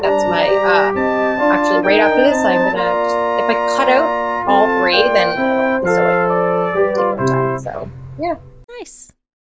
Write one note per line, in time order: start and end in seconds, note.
0.00 0.24 G3
0.00 0.91 D5
0.00 0.93 A#5
0.06 0.46 D4
0.26 0.48 F#3
0.46 0.93 G3
0.46 1.37 G4
0.94 1.40 C4
0.94 1.38 D#5
0.94 1.83 A5
1.38 1.85 D4
1.38 1.83 F4
1.38 1.82 D5
1.82 2.74 D#4
1.82 2.09 D#4
1.82 2.27 A#4
1.82 2.28 G5
2.09 2.30 D4
2.28 2.72 C4
2.28 2.73 C5
2.28 2.75 A5
2.72 4.42 A#3
2.72 5.35 F4
2.72 4.45 D5
2.72 4.46 A#5
4.45 4.92 C4
4.45 4.91 A4
4.45 4.91 A5
4.91 5.36 A#3
4.91 5.37 D5
4.91 5.82 G5
5.35 5.81 C4
5.35 5.81 E4
5.35 6.74 C5
5.82 6.73 F3
5.82 6.75 A4
5.82 6.28 F5
6.28 7.17 D5
6.73 7.18 G3
6.73 6.96 G4
6.73 7.18 B4
6.96 7.17 F4
7.17 7.64 C3
7.17 7.62 E4
7.17 7.63 G4
7.17 7.63 C5